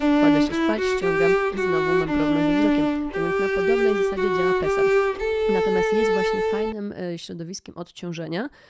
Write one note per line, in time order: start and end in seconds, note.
0.00 0.49 D4
0.50 0.76 E4
0.77 1.01 F#4
1.01 1.53 G4
1.56 2.07 F#4
2.07 3.10 D4
3.12 4.16 G4
4.16 4.63 F#4
4.63 5.15 G4
5.19 6.72 A4